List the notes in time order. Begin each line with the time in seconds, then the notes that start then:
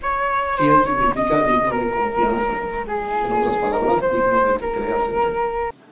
0.02 C#5
0.57 C5
0.85 C#5
1.15 D#5
1.71 A#4
2.87 G#4
3.71 A#4
4.01 C5
4.60 A#4